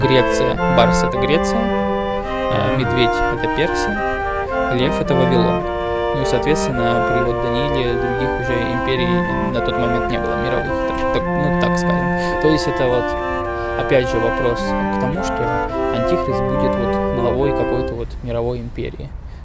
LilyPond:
<<
  \new Staff \with { instrumentName = "clarinet" } { \time 4/4 \tempo 4 = 107 c''4 f''4 d''2 | dis''4 f''4 g''2 | f''8 dis''8 d''8 dis''8 d''4. dis''8 | f''4 d''4 g''2 |
a''4 f''4 g''2 | a''1 | g''2. f''4 | e''4 d''2 c''4 | }
  \new Staff \with { instrumentName = "saxophone" } { \time 4/4 a'8 b'8 c''2 b'4 | c''4 ais'2 dis''8 d''8 | c''8 ais'8 a'4 ais'2 | c''4 ais'4 g'4 c''4~ |
c''2 d''4 c''4~ | c''2. d''4~ | d''4 c''4. b'8 a'4 | g'8 c''4. b'4 g'4 | }
  \new Staff \with { instrumentName = "saxophone" } { \time 4/4 e'4 a'4 g'2~ | g'4 f'4 dis'8 f'8 g'4 | c'4 f'2 g'4 | f'2~ f'8 d'8 e'4 |
f'8 e'8 f'2 e'4 | f'1~ | f'4 e'4 d'4 c'8 d'8 | e'8 f'8 g'8 d'8 g'8 f'8 e'4 | }
  \new Staff \with { instrumentName = "cello" } { \time 4/4 a4 f4 g2 | c'8 d'8 dis'8 d'8 dis'8 d'8 c'8 ais8 | a8 g8 f4 ais4 a8 g8 | a4 ais4 b4 c'4 |
f8 g8 a4 ais4 c'4 | f2 f'8 e'8 d'8 c'8 | ais4 c'4 g4 a8 b8 | c'4 g2 c4 | }
>>